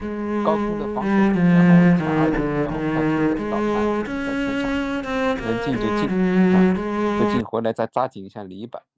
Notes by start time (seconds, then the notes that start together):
0.00 G#3
1.01 G3
1.35 F3
1.99 D#3
2.37 D3
2.69 D#3
3.38 G#3
4.06 C#4
5.04 C4
5.39 A#3
5.75 G#3
6.08 F#3
6.75 G#3